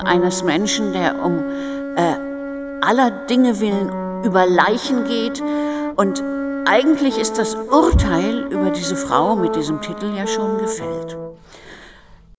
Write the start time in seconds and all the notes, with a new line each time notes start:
0.00 F#3
0.57 C#4
3.68 F#3
4.82 C#4
5.37 D4
5.96 C#4
7.08 A3
7.66 B3
7.93 C#4
8.52 D4
8.79 C#4
9.08 B3
9.34 A3
9.65 G#3
10.20 A3
10.75 E3